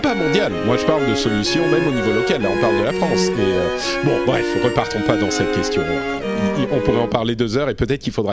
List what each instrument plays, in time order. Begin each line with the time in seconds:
0.00 cello A#3, viola C#4, violin A#4 F#5
0.49 cello C4, viola D#4, violin G#4 D#5
0.96 viola C#4, cello C#4, violin F5
1.20 viola D#4, violin F#5
1.43 cello C#3, viola F4, violin C#5 G#5
1.91 cello A#3, viola F#4, violin F#5
2.39 cello G#3, viola F4, violin B4 G#5
2.85 cello F#3, viola F#4, violin A#4 A#5
3.33 cello B3, violin D#5 G#5
3.80 cello C#4, viola F4, violin C#5
4.05 violin B4
4.28 cello D4, violin A#4 A#5
4.79 viola D#4, cello D#4, violin F#5
5.25 cello C4, violin G#4
5.73 cello C#4, viola C#4, violin F5
6.20 cello G3, viola A#3, violin A#4 D#5
6.55 violin C#5
6.66 cello G#3, viola D#4, violin G#4 B4